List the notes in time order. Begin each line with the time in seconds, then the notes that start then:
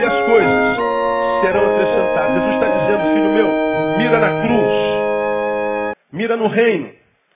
0.00 C#4 G#4 F5
0.42 C4 D#4
0.74 A#3 F4 C#5 A#5
1.48 G#3 C5 G#5
1.55 D#4
1.90 A#3
2.26 C4
2.65 C#4
2.98 D#4 A#4 G5
3.73 D#3
4.47 G#3 C5 G#5